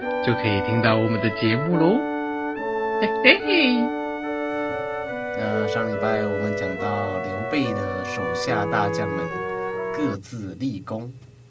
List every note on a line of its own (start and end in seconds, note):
0.00 0.85 B3
0.00 0.87 D4
0.00 1.27 B4
0.00 0.43 G5
0.44 0.85 F#5
0.85 1.70 C#4
0.85 1.70 E4
0.85 1.70 E5
1.27 4.23 A4
1.70 2.54 D4
1.70 2.55 D4
1.70 2.55 F#5
2.55 3.42 A3
2.55 3.40 C#4
2.55 3.39 A5
3.39 4.68 D4
3.39 4.22 D4
3.39 5.92 F#5
4.22 5.07 A4
4.22 6.78 D5
4.68 5.10 C#4
5.07 5.49 B3
5.07 6.76 B4
5.49 5.92 A3
5.92 6.75 G#3
5.92 7.61 E5
6.75 7.60 A#3
6.75 8.47 F#4
6.75 8.04 C#5
7.61 8.45 B3
7.61 8.46 D5
8.04 9.29 B4
8.46 9.30 E3
8.46 9.30 G#4
8.46 10.14 C#5
9.29 10.14 F#3
9.29 9.72 F#4
9.29 10.14 A#4
9.75 10.14 E4